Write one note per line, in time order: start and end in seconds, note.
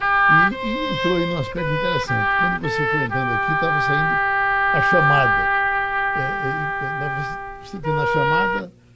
0.00 0.51 G4
0.51 1.55 C5
1.57 2.06 B4
2.06 2.58 G4
2.62 3.09 A4
3.09 7.79 G4
7.83 8.61 A#4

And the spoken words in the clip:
e, e entrou aí num aspecto interessante. Quando você foi entrando aqui, estava saindo a chamada. É, é, você tem na chamada